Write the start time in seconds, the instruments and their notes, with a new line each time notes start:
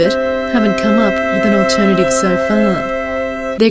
0.00 bassoon C4, saxophone G4, clarinet C5, violin E5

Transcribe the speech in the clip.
it haven't come up with an alternative so far. There